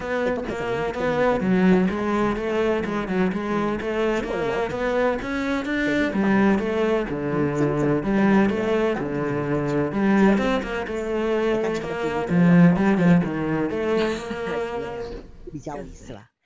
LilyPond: \new Staff \with { instrumentName = "cello" } { \time 4/4 \tempo 4 = 127 b4 ais4 b4 fis4 | gis4 a4 gis8 fis8 gis4 | a4 ais4 b4 cis'4 | d'4 g4 a4 d4~ |
d4 g4 a4 d4~ | d4 g4 c'8 ais8 a4~ | a4 ais4 f4 g8 f8 | dis4 a4 ais2 | }